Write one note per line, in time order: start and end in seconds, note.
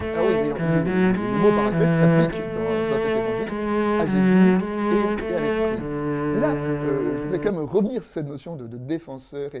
0.00 0.55 A3
0.58 0.86 E3
0.86 1.15 F#3
1.15 1.72 G#3
1.72 2.29 E3
2.31 3.46 A3
3.49 4.06 G#3
4.06 4.60 F#3
4.60 5.17 G#3
5.20 5.77 A3
5.77 7.50 D3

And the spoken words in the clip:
Ah oui, d'ailleurs, le, le mot paraclète s'applique dans, dans cet évangile à Jésus et, et à l'Esprit. Mais là, euh, je voudrais quand même revenir sur cette notion de, de défenseur et